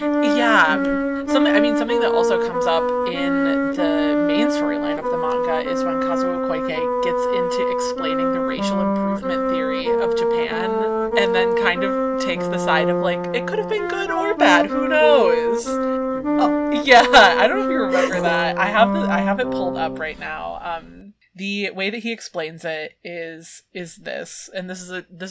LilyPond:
\new Staff \with { instrumentName = "bassoon" } { \time 4/4 \tempo 4 = 96 d'4 cis'4 d'4 ais4 | b4 cis'4 d'2 | b4 c'4.~ c'16 b4~ b16~ | b8. c'4 g4 c'4 ais16~ |
ais8. a4 ais4 c'4 f16~ | f2 f'8 e'8 d'8 c'8 | ais4 c'4 d'4 b4 | c'4 f4 g4 c4 | }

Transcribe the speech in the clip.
Yeah. Mhm. Something I mean something that also comes up in the main storyline of the manga is when Kazuo Koike gets into explaining the racial improvement theory of Japan and then kind of takes the side of like it could have been good or bad, who knows. Mhm. Oh. Yeah, I don't know if you remember that. I have the I have it pulled up right now. Um the way that he explains it is is this, and this is a this